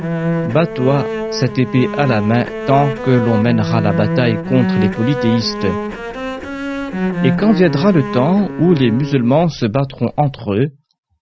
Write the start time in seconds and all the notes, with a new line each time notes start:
0.00 E3
0.53 A3
1.47 G#3
2.47 A3
2.96 B3
3.45 E3
4.44 F#3
4.94 B3
5.41 G#3
5.94 A#3
6.14 C4
6.44 C#4
6.92 F#3
7.13 F3
7.40 D#3
7.65 C#3
7.86 G#3
8.40 C#3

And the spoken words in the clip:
Bats-toi cette épée à la main tant que l'on mènera la bataille contre les polythéistes. Et quand viendra le temps où les musulmans se battront entre eux,